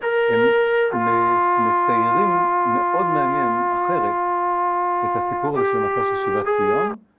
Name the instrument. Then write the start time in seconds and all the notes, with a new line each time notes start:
trombone
0.02 A#4
0.91 F4
5.55 G4
6.45 G#4